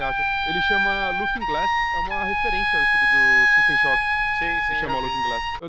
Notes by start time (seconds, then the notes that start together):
0.00 G5
1.40 A#5
2.10 G#5
4.88 A#5